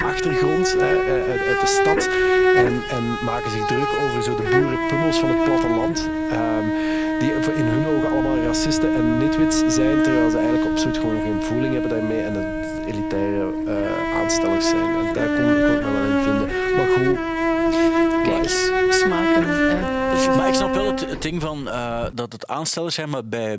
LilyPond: \new Staff \with { instrumentName = "cello" } { \time 4/4 \tempo 4 = 91 fis'2 g'4 fis'4 | gis'2~ gis'8. fis'16 e'4~ | e'4 dis'2.~ | dis'1~ |
dis'1~ | dis'4 e'2 d'4 | cis'4 fis'4 e'2 | fis'4 e'8 d'8 c'2 | }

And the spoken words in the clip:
achtergrond, hè, eh, uit, uit de stad, en, en maken zich druk over zo de boerenpummels van het platteland, ehm, die in hun ogen allemaal racisten en nitwits zijn, terwijl ze eigenlijk absoluut gewoon geen voeling hebben daarmee en dat het elitaire eh, aanstellers zijn. En daar kon, kon ik me wel in vinden. Maar goed, Kijk, is... smaken. Eh, dat is... Maar ik snap wel het, het ding van eh, dat het aanstellers zijn, maar bij